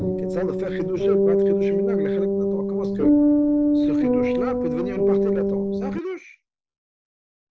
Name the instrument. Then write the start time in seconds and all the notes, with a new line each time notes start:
tuba
0.00 F#3
0.98 G3
3.01 D4
4.01 B3
4.95 G3